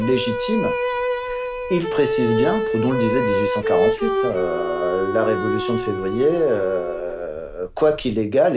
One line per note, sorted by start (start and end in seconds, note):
0.00 1.81 B4
1.82 2.89 A4
2.89 3.62 B4
3.62 3.98 A4
3.98 4.34 G4
4.34 7.23 F#4